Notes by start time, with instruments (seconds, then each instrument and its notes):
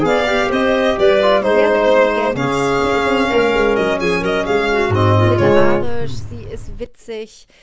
0.00 tuba B3, trombone G#4, violin F5
0.06 clarinet D5
0.26 trombone G4
0.48 tuba C4, clarinet C5, violin D#5
0.98 tuba G3, clarinet B4, violin D5
1.22 trombone F4
1.42 tuba G#3, trombone D#4, clarinet C5, violin C5
2.34 tuba C#3, trombone C#4, clarinet G#4, violin F5
2.83 tuba C#4
3.04 tuba C4
3.28 tuba A#3, clarinet A#4
3.53 tuba G#3
3.75 tuba F#3, violin D#5
3.99 tuba F3, clarinet G#4, violin G#5
4.20 tuba F#3, clarinet A#4, violin D#5
4.45 tuba G#3, clarinet G#4, violin F5
4.71 clarinet F#4
4.88 tuba G#2, trombone C4, violin D#5
5.16 clarinet F4
5.37 tuba C#3, trombone G#3, violin C#5